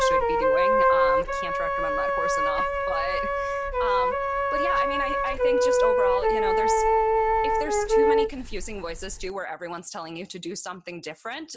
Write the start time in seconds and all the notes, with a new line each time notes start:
0.00 C5
0.20 A#4
0.41 C5
1.27 C#5
3.72 B4
4.11 C#5
5.38 B4
6.21 A4
7.65 G#4
7.88 A4